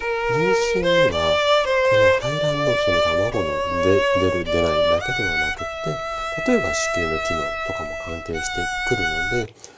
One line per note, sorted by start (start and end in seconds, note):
0.00 0.82 A#4
0.82 1.10 C5
1.12 1.64 D5
1.64 2.20 C5
2.20 3.32 D5
3.32 4.43 C#5
4.46 5.00 D5
5.00 5.56 F#5
5.58 8.33 E5
8.33 9.44 F#5